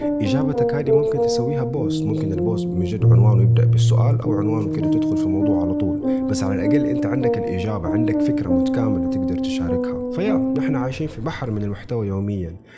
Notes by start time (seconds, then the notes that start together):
0.00 D4
0.24 C4
0.53 A#3
0.86 A3
1.15 A#3
1.75 D#3
2.35 F3
3.00 A#2
4.23 D#3
4.80 D#4
5.39 D4
6.02 C4
6.62 D4
7.21 A#3
7.84 D#4
8.12 D4
8.47 C4
9.66 B3
10.25 C4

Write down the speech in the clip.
إجابتك هذه ممكن تسويها post ممكن ال post من جد عنوانه يبدأ بالسؤال أو عنوانه كده تدخل في الموضوع على طول. بس على الأقل أنت عندك الإجابة عندك فكرة متكاملة تقدر تشاركها. فيا نحن عايشين في بحر من المحتوى يوميا.